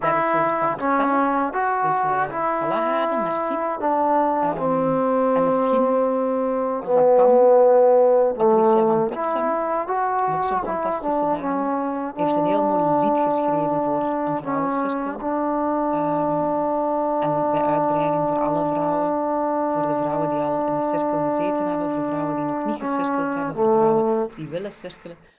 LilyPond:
\new Staff \with { instrumentName = "trombone" } { \time 4/4 \tempo 4 = 79 e'4 cis'4 fis'4 e'4~ | e'4 d'4 c'2~ | c'4 b2 a4 | e'4 fis'4 e'8 d'8 cis'4 |
d'2. cis'4 | d'1~ | d'1~ | d'2 cis'4 a4 | }